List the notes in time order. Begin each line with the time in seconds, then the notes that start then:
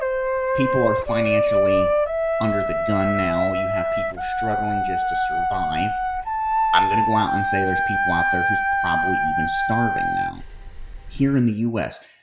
0.00 C5
1.05 D5
2.05 E5
4.16 F#5
6.24 A5
7.25 G5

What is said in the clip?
People are financially under the gun now. You have people struggling just to survive. I'm going to go out and say there's people out there who's probably even starving now here in the US.